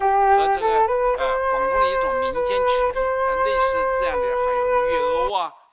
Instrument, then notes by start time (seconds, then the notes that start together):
flute
0.00 G4
0.60 A4
0.87 B4
1.18 C5
2.33 B4
2.94 C5
4.11 B4